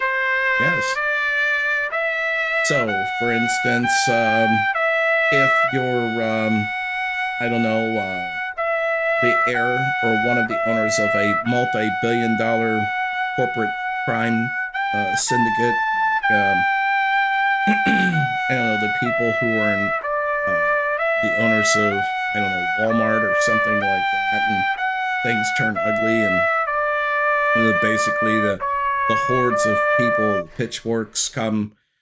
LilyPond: \new Staff \with { instrumentName = "trumpet" } { \time 4/4 \tempo 4 = 63 c''4 d''4 e''4 fis''4 | g''4 e''4 fis''2~ | fis''4 e''4 fis''4 e''4 | fis''2.~ fis''8 g''8 |
a''4 g''2 fis''4 | e''4 d''4 e''4 fis''4 | d''4 g''4 fis''4 e''4 | d''2 cis''4 d''4 | }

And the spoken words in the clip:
Yes. So, for instance, um, if you're, um, I don't know, uh, the heir or one of the owners of a multi-billion-dollar corporate crime uh, syndicate, like um, I don't know, the people who are in uh, the owners of, I don't know, Walmart or something like that, and things turn ugly, and basically the the hordes of people, the pitchforks come.